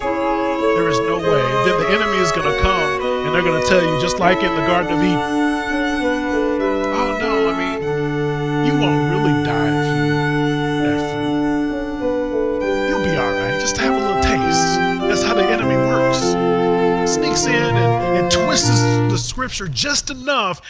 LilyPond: <<
  \new Staff \with { instrumentName = "violin" } { \time 4/4 \tempo 4 = 100 cis''2 dis''4 e''4 | fis''4 dis''2 e''4 | fis''2. e''4~ | e''4 fis''2.~ |
fis''1~ | fis''4 g''2 e''4 | g''4 d''4 c''4 a'4~ | a'4 ais'4 c''4 ais'4 | }
  \new Staff \with { instrumentName = "flute" } { \time 4/4 gis'4 cis''4 c''4 cis''4~ | cis''4 b'2 a'4~ | a'2 b'2 | a'1~ |
a'1 | b'2. g'4~ | g'4 f'4 e'4 f'4~ | f'1 | }
  \new Staff \with { instrumentName = "clarinet" } { \time 4/4 e'2 gis'2 | fis'2. e'4 | d'1 | cis'4 d'2.~ |
d'1~ | d'2. c'4~ | c'4. b8 c'2~ | c'4 f8 ais4 a8 d'4 | }
  \new Staff \with { instrumentName = "tuba" } { \time 4/4 cis'4 a4 gis4 cis'4 | ais4 b2 cis'4 | d'4. cis'8 b8 a8 g4 | a4 d2.~ |
d2 d'4. cis'8 | b8 a8 g2 c'4 | e8 f8 g4 c4 f4~ | f8 dis8 d8 ais,8 f4 ais,4 | }
>>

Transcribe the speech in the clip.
There is no way. Then the enemy is going to come and they're going to tell you, just like in the Garden of Eden, oh, no, I mean, you won't really die if you eat that fruit. You'll be all right, just to have a little taste. That's how the enemy works. Sneaks in and, and twists the scripture just enough.